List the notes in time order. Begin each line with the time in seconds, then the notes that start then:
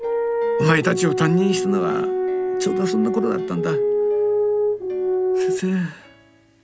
0.00 A#4
0.81 F#4
3.54 G#4
4.80 F#4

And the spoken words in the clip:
お前たちを担任したのはちょうどそんなことだったんだ。先生